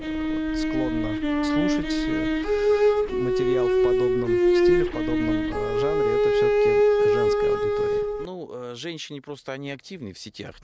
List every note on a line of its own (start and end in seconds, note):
0.00 1.22 D#4
1.22 1.83 D4
1.83 2.44 D#4
2.44 3.05 G#4
3.09 4.26 F#4
4.26 4.87 F4
4.93 5.51 D#4
5.51 8.25 G#4